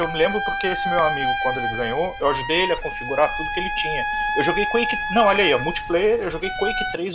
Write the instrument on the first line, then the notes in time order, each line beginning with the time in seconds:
violin
0.00 G5
2.23 A#5
2.81 G#5
6.41 F#5